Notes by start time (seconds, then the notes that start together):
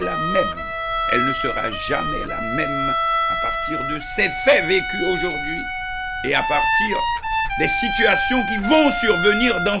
0.00 D#5
0.55 E5
1.71 D#5
2.27 E5
3.99 F#5
6.33 A5
6.90 A#5
7.22 A5
7.49 G5
8.62 F5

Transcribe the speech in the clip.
la même. Elle ne sera jamais la même à partir de ces faits vécus aujourd'hui et à partir des situations qui vont survenir dans